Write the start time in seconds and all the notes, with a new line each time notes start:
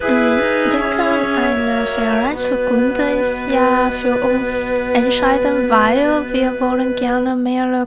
0.00 E4 G#4 B4 E5
0.40 D#4
0.79 C#4 C#5
1.52 A#3 F#4
2.30 B3 B4 D#5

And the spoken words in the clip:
Mhm. Ich denke, ein Verein zugrunde ist ja für uns entscheidend, weil wir wollen gerne mehrere